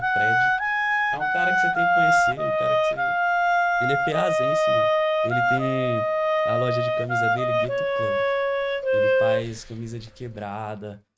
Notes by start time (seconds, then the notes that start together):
0.00 F#5
0.59 G#5
1.18 F#5
1.74 F5
2.36 D#5
2.95 F5
4.11 D#5
5.29 F5
5.58 D#5
7.08 F5
7.37 D#5
7.67 C#5
8.83 C5